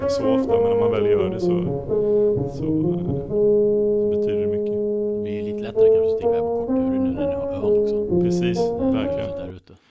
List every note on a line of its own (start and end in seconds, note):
0.00 0.22 C#4
0.22 0.45 C4
0.48 0.94 A#3
0.94 1.17 G#3
1.17 1.40 F#3
1.40 1.64 F3
1.64 1.88 C#3
1.89 2.36 G#3
2.36 2.59 C#3
2.59 2.83 D#3
2.83 3.06 F3
3.07 3.28 C#3
3.28 5.74 G#3
5.74 6.21 A3
6.22 6.67 A#3
6.67 7.14 C4
7.16 7.60 C#4
7.60 8.07 G#3
8.09 8.55 F3
8.55 8.78 A#3
8.78 9.01 C4
9.01 9.48 C#4